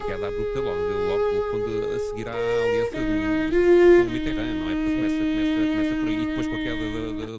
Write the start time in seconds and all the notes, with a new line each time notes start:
0.00 G#4
2.32 A#4
2.93 D#4
3.52 F4
4.07 D#4